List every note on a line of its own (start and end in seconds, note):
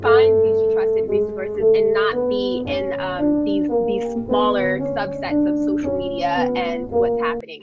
0.02 1.07 A3
1.07 1.60 G#3
1.60 2.12 A3
2.12 2.65 B3
2.65 3.18 C#4
3.18 3.69 D4
3.69 4.22 A#3
4.28 4.78 B3
4.78 5.29 C#4
5.29 5.82 D4
5.83 6.36 C#4
6.36 6.89 B3
6.91 7.40 A#3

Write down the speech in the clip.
find these trusted resources and not be in um, these these smaller subsets of social media and what's happening